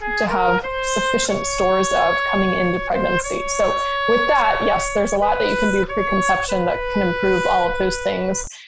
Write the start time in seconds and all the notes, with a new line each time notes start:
0.00 G#4
0.29 A#4
0.63 C5
1.28 C#5
2.93 C5
3.23 C#5
5.21 B4
5.88 C#5
6.48 B4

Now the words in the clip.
to have sufficient stores of coming into pregnancy. So, with that, yes, there's a lot that you can do preconception that can improve all of those things.